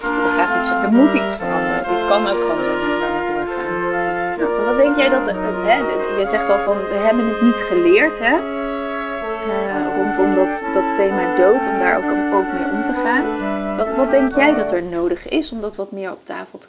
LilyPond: <<
  \new Staff \with { instrumentName = "flute" } { \time 4/4 \tempo 4 = 130 ais'4 f''4 e''4 f''4~ | f''4 d''4. f''4 c''8~ | c''8 f''4 d''4 ais'4 dis''8~ | dis''4. f''4 dis''4.~ |
dis''2 e''2~ | e''4 fis''4. g''8 a''4 | fis''4 g''4 fis''2~ | fis''4 e''2 d''4 | }
  \new Staff \with { instrumentName = "oboe" } { \time 4/4 f'2 ais'4 a'4 | c''4 ais'2~ ais'8 a'8~ | a'4. ais'4 f'4 ais'8~ | ais'4 c''8 cis''4 c''4.~ |
c''2 cis''2~ | cis''4 a'2.~ | a'1 | b'2 a'8 g'8 fis'4 | }
  \new Staff \with { instrumentName = "clarinet" } { \time 4/4 d'4 c'4 g'4 c'4 | f'1~ | f'2~ f'8 d'4 dis'8 | f'8 fis'4 gis'2~ gis'8~ |
gis'1 | a'4 d'2 e'4 | d'4 cis'4 d'2~ | d'2 cis'4 a4 | }
  \new Staff \with { instrumentName = "bassoon" } { \time 4/4 ais4 a4 g4 f4 | a4 ais8 c'8 d'8 dis'8 f'4 | f4. ais4~ ais16 gis8. fis8~ | fis8 dis4 cis4 gis4.~ |
gis2 cis'2 | a4 d4 d'4 cis'4 | b4 a4 d'4 cis'4 | b8 a8 g4 a4 d4 | }
>>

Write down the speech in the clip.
er, gaat iets, er moet iets veranderen. Dit kan ook gewoon zo niet langer doorgaan. Ja. Maar wat denk jij dat... eh, hè, jij zegt al van, we hebben het niet geleerd, hè? Eh, rondom dat, dat thema dood, om daar ook, ook mee om te gaan. Wat, wat denk jij dat er nodig is om dat wat meer op tafel te